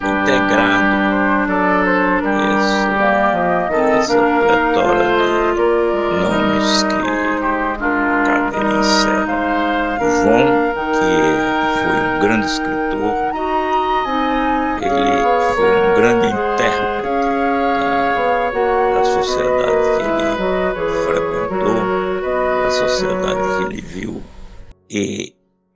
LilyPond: <<
  \new Staff \with { instrumentName = "flute" } { \time 4/4 \tempo 4 = 81 b'4. c''8 d''8 c''8 ais'4 | d''8 dis''4 f''4. dis''8 d''8~ | d''8 dis''4 c''4 ais'4 dis''8~ | dis''8 f''2 g''4.~ |
g''4. fis''8 ais''4 gis''4 | f''4 fis''2 f''4~ | f''4 fis''4 dis''4 e''8 dis''8 | cis''2 dis''4 cis''4 | }
  \new Staff \with { instrumentName = "oboe" } { \time 4/4 g'2 a'4 g'4~ | g'4 a'8 ais'4 c''4 ais'8~ | ais'4. gis'8 g'8 f'4 ais'8~ | ais'8 c''4 ais'2~ ais'8~ |
ais'2 dis''2 | cis''2 c''4 cis''4~ | cis''2 b'2~ | b'4 ais'4 b'4. ais'8 | }
  \new Staff \with { instrumentName = "clarinet" } { \time 4/4 d'1 | ais4 c'8 d'8 dis'8 f'4.~ | f'8 dis'2 d'4 dis'8~ | dis'4. d'4 dis'4.~ |
dis'2 fis'4 dis'4 | gis'4 ais'4 gis'2~ | gis'4 fis'2 e'8 fis'8 | gis'4 fis'2. | }
  \new Staff \with { instrumentName = "bassoon" } { \time 4/4 g,4 g4 fis4 g4~ | g8 f8 dis8 ais4 a4 ais8 | gis8 g4 gis2 g8~ | g8 gis4 ais4 dis4.~ |
dis2 dis'4 c'4 | cis'8 b8 ais4 gis4 cis'4~ | cis'8 b8 ais4 b8 ais8 gis8 fis8 | e4 fis4 b4 fis4 | }
>>